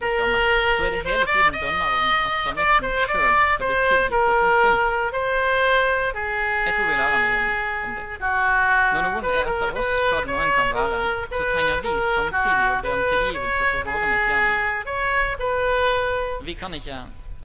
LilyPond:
\new Staff \with { instrumentName = "oboe" } { \time 4/4 \tempo 4 = 117 ais'2 c''8 d''8 dis''4~ | dis''4 d''8 c''8 d''4 c''4 | ais'2 c''2 | gis'1 |
fis'2 b'8 ais'8 b'4 | cis''4 ais'4 b'4 ais'4 | fis'4 b'4 cis''4 gis'4~ | gis'4 cis''4 b'2 | }